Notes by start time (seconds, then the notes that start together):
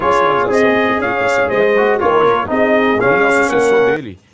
0.00 C#4 F4 G#4 C#5
0.48 C4 G#4 D#5
0.98 C#4 C#5 F5
1.49 G#3 C5 D#5
1.76 F#4
1.99 A#3 F4 A#4 C#5
2.47 C4 D#4 G#4 D#5
3.00 C#4 F5
3.48 A#3 A#4 F#5